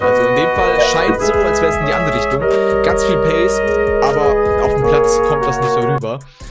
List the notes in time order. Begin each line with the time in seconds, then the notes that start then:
0.00 B3 F#4 B4 D#5
0.57 A#3
1.18 G#3 G#4 E5
1.80 C#5
2.40 G3 A#4 D#5
3.60 G#3
4.20 G#4 B4
4.79 A#3 A#4 C#5
5.40 F#4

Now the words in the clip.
Also in dem Fall scheint so, als wäre es in die andere Richtung. Ganz viel Pace, aber auf dem Platz kommt das nicht so rüber.